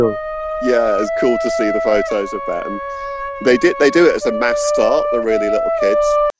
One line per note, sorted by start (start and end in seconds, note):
0.00 1.05 D#5
1.05 2.08 E5
2.08 4.19 C#5
4.20 5.25 D5
5.27 5.79 E5
5.79 6.30 D5